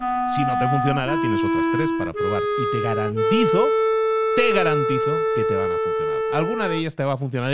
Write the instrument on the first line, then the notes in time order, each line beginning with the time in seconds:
clarinet
0.00 B3
1.05 E4
2.13 G#4
3.13 A4